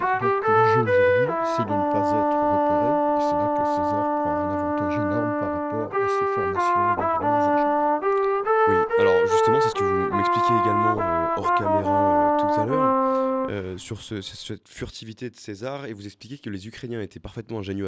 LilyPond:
\new Staff \with { instrumentName = "trombone" } { \time 4/4 \tempo 4 = 142 fis'8 g'8 a'4 b'4 e'4 | d'1~ | d'1~ | d'2 g'4. f'8~ |
f'8 e'8 d'2 g'4 | a'4 ais'4 a'4 g'4 | f'2 e'4 f'8 dis'8 | d'2 c'2 | }